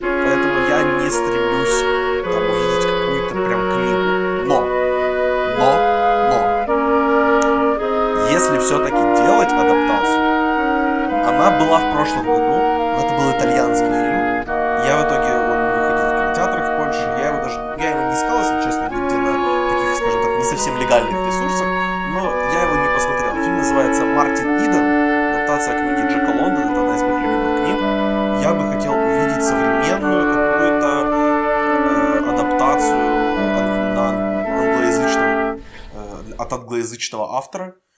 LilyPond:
<<
  \new Staff \with { instrumentName = "flute" } { \time 4/4 \tempo 4 = 54 cis''1 | dis''4 f''4 d''4 dis''4 | f''8 fis''16 gis''16 fis''4 f''8 fis''16 gis''16 fis''8 f''8~ | f''4 dis''2. |
fis''4 gis''4 ais''2 | gis''2 fis''2~ | fis''4 e''2 d''4~ | d''4 fis''4 e''2 | }
  \new Staff \with { instrumentName = "oboe" } { \time 4/4 gis'4 ais'4 b'4 ais'4 | b'2 ais'4 dis'4 | ais'2 b'4 ais'4~ | ais'8 gis'8 fis'2. |
ais'4 cis''4. b'8 cis''4 | d''4 a'2. | b'2 a'8 g'8 fis'4 | a'4 b'2 a'8 g'8 | }
  \new Staff \with { instrumentName = "clarinet" } { \time 4/4 f'4. fis'8 gis'4 fis'4~ | fis'4 gis'4 cis'4 gis'8 fis'8 | f'8 d'8 dis'2. | d'4 ais2. |
dis'4 f'4 fis'2~ | fis'4 e'4 d'2~ | d'2 cis'4 d'4~ | d'2. cis'4 | }
  \new Staff \with { instrumentName = "bassoon" } { \time 4/4 cis'8 c'8 ais4 f4 fis4 | b4 gis4 ais4 c'4 | d'8 ais8 dis'8 cis'8 gis4 ais4 | ais,4 dis2. |
dis'4 cis'8 b8 ais8 gis8 fis4 | b4 cis'4 d'4~ d'16 cis'8. | b8 a8 g4 a4 d4 | d'8 cis'8 b8 a8 g4 a4 | }
>>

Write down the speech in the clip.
Поэтому я не стремлюсь там увидеть какую-то прям книгу. Но, но, но, если все-таки делать адаптацию, она была в прошлом году, но это был итальянский фильм, я в итоге, он не выходил в кинотеатрах в Польше. Mm-hmm. Я его даже, я его не искал, если честно, нигде на таких, скажем так, не совсем легальных ресурсах, но я его не посмотрел. Фильм называется «Мартин Иден», адаптация книги Джека Лондона, это одна из моих любимых книг. Я бы хотел увидеть современную какую-то э, адаптацию ан- на англоязычном, э, от англоязычного автора,